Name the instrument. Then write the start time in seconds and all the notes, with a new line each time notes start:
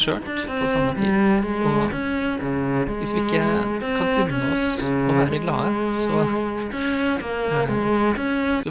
cello
0.00 D#4
0.25 D4
0.47 C4
0.96 G3
1.42 G#3
1.91 C#4
2.41 C#3
2.87 G#3
3.81 C4
4.30 C#4
4.80 C#3
5.27 G#3
6.72 C#4
7.20 A#3
7.68 G#3
8.16 C#4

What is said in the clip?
skjørt på samme tid. Og hvis vi ikke kan unne oss å være glade, så eh, Så